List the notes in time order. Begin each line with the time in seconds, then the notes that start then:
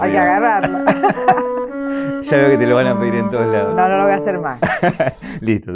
0.00 D4
0.53 C#4
1.13 B3
1.67 C#4
2.26 D4
2.80 G3
3.33 A3
3.89 D3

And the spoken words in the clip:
Hay que agarrarla. ya veo que te lo van a pedir en todos lados. No, no lo voy a hacer más. Listo.